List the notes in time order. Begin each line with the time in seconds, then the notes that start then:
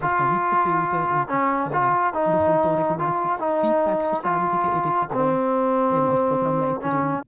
0.01 F4
1.28 C#4
1.72 F4
2.13 D#4
2.98 F4
3.39 D#4
4.23 F4
5.12 C4
6.80 C#4